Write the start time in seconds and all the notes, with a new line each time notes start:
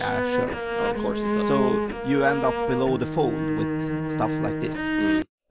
0.00 B3
0.53 A#3
0.94 G#3
1.91 A#3
2.88 D#3
4.74 D#4